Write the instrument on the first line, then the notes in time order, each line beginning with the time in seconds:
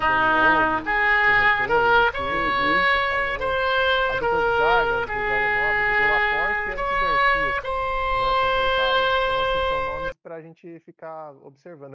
oboe
0.00 D#4
0.85 G#4
1.68 A#4
2.13 C#5
3.39 C5
4.21 A#4
5.07 G#4
6.76 C#5
7.63 C5